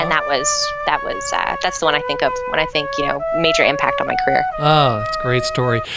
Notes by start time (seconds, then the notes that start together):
0.00 D5
0.89 C#5
1.81 B4
2.73 C#5
3.18 E5
3.62 C#5
4.07 F#5
4.51 D#5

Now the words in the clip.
and that was that was uh, that's the one i think of when i think you know major impact on my career Oh, that's a great story.